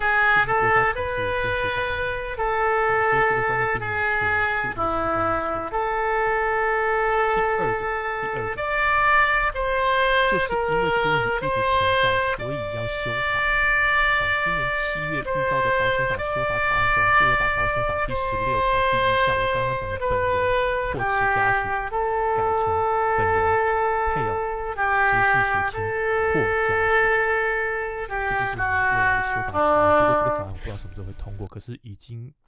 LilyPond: \new Staff \with { instrumentName = "oboe" } { \time 4/4 \tempo 4 = 63 gis'8 a'8 b'4. a'4. | gis'4 e'4 a'2~ | a'4 d''4 c''4 ais'4 | c''4 d''2. |
c''4 d''2 c''4~ | c''4 b'4 g'4 a'4~ | a'2 g'4 a'4~ | a'4. g'8 fis'4 d'4 | }